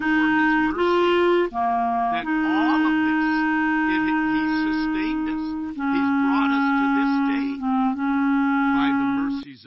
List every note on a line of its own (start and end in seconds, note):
0.00 0.73 D#4
0.75 1.49 F4
1.50 2.22 A#3
2.22 5.74 D#4
5.75 7.58 C#4
7.58 7.94 C4
7.94 9.42 C#4